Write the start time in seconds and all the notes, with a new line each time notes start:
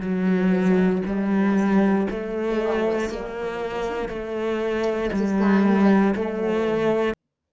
0.00 F#3
1.05 G3
2.10 A3
3.09 A#3
4.08 A3
5.12 G3
6.15 A3